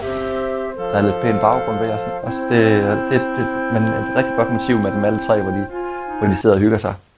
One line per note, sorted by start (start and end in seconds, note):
0.00 0.77 C4
0.00 0.73 G4
0.00 6.41 C5
0.00 0.73 E5
0.75 2.22 F3
0.75 2.21 A4
0.75 2.22 F5
2.22 5.67 C4
2.22 5.70 E4
2.22 5.70 G5
5.67 6.40 F4
5.67 6.05 F4
5.67 6.41 G#5
6.05 6.41 D#4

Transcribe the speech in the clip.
der er lidt pæn baggrund ved os. Også. Det, det, det, men et rigtig godt motiv med dem alle tre, hvor de, hvor de sidder og hygger sig.